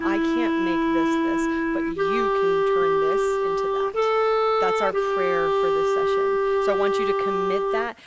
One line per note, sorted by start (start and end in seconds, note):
0.00 1.95 E4
1.95 3.92 G4
3.93 4.92 A4
4.92 7.87 G4